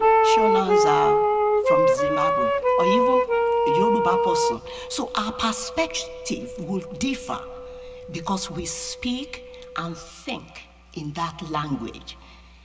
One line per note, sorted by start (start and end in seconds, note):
0.00 0.63 A4
0.66 1.63 G#4
1.63 1.95 C5
1.95 2.60 C#5
2.61 3.26 B4
3.27 4.55 A#4
4.55 10.10 B4